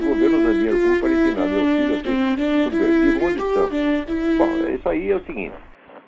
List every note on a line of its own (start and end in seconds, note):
0.00 0.67 E4
0.69 1.02 F4
1.02 1.35 E4
1.35 2.03 D4
2.04 2.37 C4
2.37 2.71 D4
2.71 3.20 E4
3.20 3.36 F4
3.38 3.70 G4
3.70 4.04 D4
4.08 4.75 E4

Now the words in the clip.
O governo usando dinheiro público para ensinar meu filho a ser subversivo. Onde estamos? Bom, isso aí é o seguinte.